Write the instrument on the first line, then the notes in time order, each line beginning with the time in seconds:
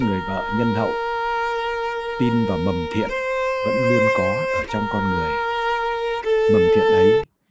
violin
0.00 A#4
3.09 C5
4.67 A#4
6.24 A4